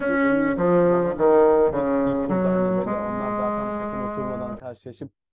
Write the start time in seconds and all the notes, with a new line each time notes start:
0.00 C#4
0.57 F3
1.17 D#3
1.71 C#3
2.29 F#3
2.85 G#3